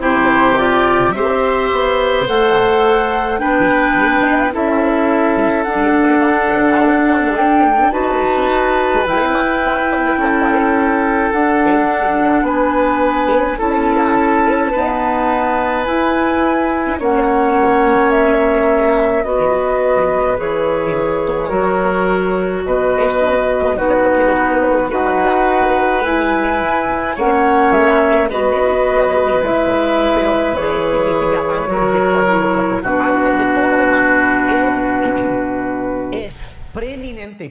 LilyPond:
<<
  \new Staff \with { instrumentName = "flute" } { \time 4/4 \tempo 4 = 53 c''8 d''8 e''4 fis''4 g''4 | e''4 fis''4. g''8 a''4 | g''2 fis''4 gis''4 | a''2 gis''4 fis''4 |
e''4 dis''4 cis''2 | dis''4 b'4 fis''4 gis''4 | fis''8 e''8 dis''4 e''4 cis''4~ | cis''4 b'2. | }
  \new Staff \with { instrumentName = "oboe" } { \time 4/4 g'4 c''2 b'4 | a'2. b'4~ | b'4 a'2 b'4 | a'4 b'2 cis''4~ |
cis''4 b'2 ais'4 | b'4 fis'4 b'2 | cis''4 b'2. | ais'4 fis'2. | }
  \new Staff \with { instrumentName = "clarinet" } { \time 4/4 e'8 f'8 g'4 a'4 d'4 | e'4 d'2 fis'4 | e'2 d'2 | e'4 b4 e'4 cis'4~ |
cis'4 fis'4 gis'4 fis'4~ | fis'4 dis'4 fis'4 e'4 | cis'4 fis'4 e'4 gis'4 | fis'8 e'8 d'2. | }
  \new Staff \with { instrumentName = "bassoon" } { \time 4/4 c4 c'8 b8 a4 b4 | cis'4 d'2 dis'4 | e'4 cis'4 d'4 b4 | cis'4 dis'4 e'4 ais4~ |
ais4 b4 e4 fis4 | b,4 b4 dis'4 e'4 | ais4 b4 gis4 e4 | fis4 b,2. | }
>>